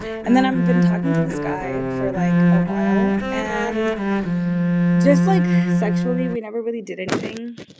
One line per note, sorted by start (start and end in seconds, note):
0.00 0.24 A3
0.26 0.52 G3
0.53 1.03 F3
1.03 1.29 E3
1.33 1.60 D3
1.60 2.14 C3
2.15 2.66 F3
2.66 3.19 G3
3.20 3.46 C4
3.46 3.72 A#3
3.72 3.96 A3
3.96 4.23 G3
4.25 6.36 F3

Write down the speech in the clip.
And then I've been talking to this guy for like a while, and just like sexually, we never really did anything.